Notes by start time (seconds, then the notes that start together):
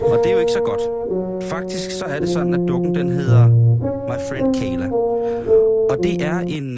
0.00 A#3
1.09 F#3
2.19 F3
3.25 A#2
3.81 C#4
4.38 C4
4.90 A#3
5.46 A3
5.98 F3